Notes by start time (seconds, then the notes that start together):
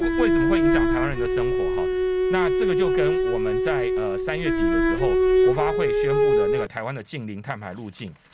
0.00 E4
1.13 F#4
4.43 E4
4.98 F#4
5.55 G#4